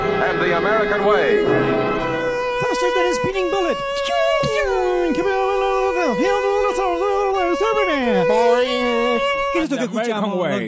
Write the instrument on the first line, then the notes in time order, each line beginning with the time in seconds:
violin
0.00 G#4
1.98 B4
3.33 C#5
4.66 B4
7.34 C#5
8.02 B4
8.65 C#5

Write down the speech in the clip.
and the American way. Faster than a spinning bullet. Superman. ¿Qué es esto que escuchamos, Way.